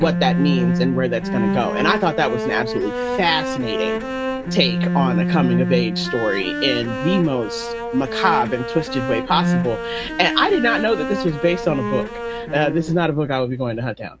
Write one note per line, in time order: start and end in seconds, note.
0.00 1.21 F3
1.21 1.61 G3
1.62 2.01 G#3
2.01 2.81 A3
2.81 3.22 B3
3.22 3.60 C4
3.60 4.01 A3
4.01 4.41 C4
4.45 6.03 F3
6.03 6.43 F4
6.43 6.83 D4
6.85 7.25 C4
7.25 8.05 A#3
8.05 8.46 A3
8.46 8.86 A#3
8.86 9.26 C4
9.30 9.65 F3
9.65 10.05 A#3
10.07 10.47 D#4
10.49 10.88 D4
10.88 11.28 C4
11.29 11.67 A#3
11.67 12.07 G#3
12.07 12.46 A#3
12.46 12.87 D#3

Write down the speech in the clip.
what that means and where that's going to go. And I thought that was an absolutely fascinating take on a coming of age story in the most macabre and twisted way possible. And I did not know that this was based on a book. Uh, this is not a book I would be going to hunt down.